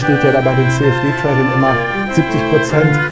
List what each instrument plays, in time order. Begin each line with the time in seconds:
0.00 double bass B3, cello D4, oboe G4, trumpet G5
0.41 double bass C4, cello E4, oboe C5
0.82 cello F4, double bass F4, trumpet A5
1.05 double bass E4
1.24 double bass D4, oboe D5
1.45 double bass C4
1.67 double bass A#3, trumpet G5
1.92 double bass G3
2.06 double bass C4, cello E4, oboe C5
2.28 double bass A3
2.70 double bass D3, cello F4, trumpet F5
2.89 oboe B4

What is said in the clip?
steht ja da bei den CFD-Tradern immer 70 Prozent